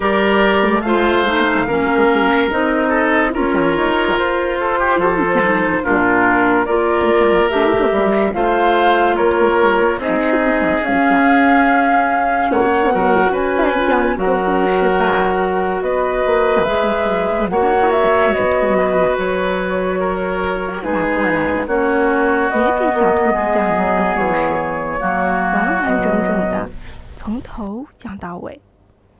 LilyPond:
<<
  \new Staff \with { instrumentName = "flute" } { \time 4/4 \tempo 4 = 72 d''4 f''2 dis''4 | cis''4 c''2 ais'4 | d''4 e''4 f''4 cis''4 | dis''4 f''2 fis''4 |
gis''4 fis''2 dis''4 | e''4 fis''8 e''8 dis''4 cis''4~ | cis''4 b'4 cis''4 dis''4~ | dis''4 cis''2 dis''4 | }
  \new Staff \with { instrumentName = "oboe" } { \time 4/4 ais'4 c''4 ais'4. a'8 | ais'4. a'16 g'16 a'4 f'4 | ais'2 c''4 ais'4 | gis'2. cis''8 ais'8 |
b'4 ais'2 b'4~ | b'4 cis''4. b'4. | ais'4 gis'4 fis'2 | gis'2 fis'2 | }
  \new Staff \with { instrumentName = "clarinet" } { \time 4/4 g'4 f'8 dis'8 cis'4 dis'4 | f'2~ f'8 dis'8 d'4 | f'4 g'4 f'2 | dis'4 cis'2~ cis'8 fis'8~ |
fis'8 f'8 fis'2. | gis'4 fis'2.~ | fis'4 dis'4 cis'4 b4~ | b2 ais4 fis4 | }
  \new Staff \with { instrumentName = "bassoon" } { \time 4/4 g4 a4 ais4 c'4 | cis'8 dis'8 f'4 f4 ais,4 | ais4 a8 g8 a4 ais4 | c'4 cis'2 ais8 fis8 |
cis'4 fis2 b8 ais8 | gis4 ais4 b4 fis4~ | fis4 gis4 ais4 b8 ais8 | gis8 fis8 e4 fis4 b,4 | }
>>